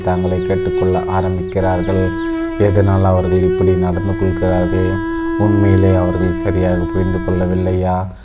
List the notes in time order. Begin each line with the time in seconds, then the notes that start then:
0.00 F#4
1.59 E4
3.14 F#4
3.91 E4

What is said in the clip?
தாங்களை கேட்டுக்கொள்ள ஆரம்பிக்கிறார்கள். எதனால் அவர்கள் இப்படி நடந்து கொள்கிறார்கள்? உண்மையிலே அவர்கள் சரியாக புரிந்து கொள்ளவில்லையா?